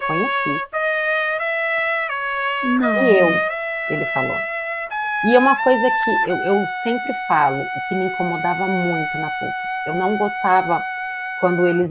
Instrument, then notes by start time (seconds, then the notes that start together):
trumpet
0.00 C#5
0.72 D#5
1.39 E5
2.08 C#5
2.82 D#5
3.49 E5
4.90 G#5
5.58 A5
6.28 F#5